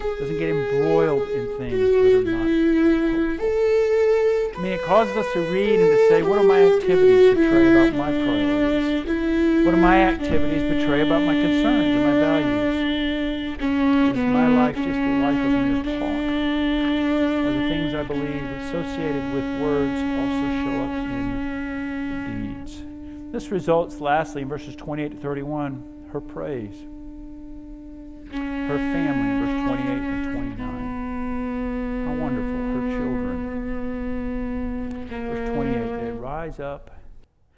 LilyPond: \new Staff \with { instrumentName = "viola" } { \time 4/4 \tempo 4 = 53 gis'4. fis'8 e'4 a'4 | b'4 a'8 g'8 fis'8 e'8 d'4 | e'4 d'2. | cis'8 b8 cis'4 d'2 |
cis'1 | d'1~ | d'4 cis'2 b4~ | b2. ais4 | }